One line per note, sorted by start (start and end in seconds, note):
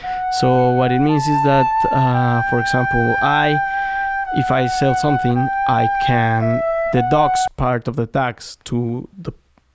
0.00 1.07 F#5
1.07 2.13 A5
2.13 4.25 G5
4.25 5.32 F#5
5.34 6.40 G5
6.40 6.94 E5
6.94 7.48 F#5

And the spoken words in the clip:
So what it means is that uh, for example i if I sell something, I can deduct part of the tax to the